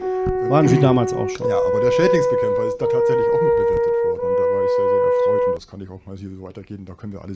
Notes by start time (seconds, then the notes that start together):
0.00 F#4
1.40 B4
2.80 A#4
4.17 B4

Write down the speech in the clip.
Waren sie damals auch schon. Ja, aber der Schädlingsbekämpfer ist da tatsächlich auch mit bewertet worden und da war ich sehr, sehr erfreut und das kann ich auch mal so weitergeben, da können wir alle